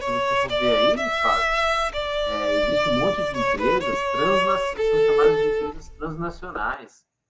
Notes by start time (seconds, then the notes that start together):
0.00 C#5
0.49 D5
0.96 E5
1.93 D5
3.33 C#5
3.58 B4
3.80 C#5
4.77 A4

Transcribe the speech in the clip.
se você for ver aí, Fábio, é, existe um monte de empresas transnas, que são chamadas de empresas transnacionais.